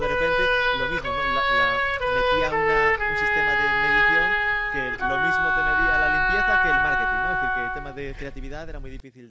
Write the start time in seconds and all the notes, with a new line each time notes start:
0.00 B4
1.03 C#5
2.00 B4
2.50 A4
2.98 G#4
4.99 F#4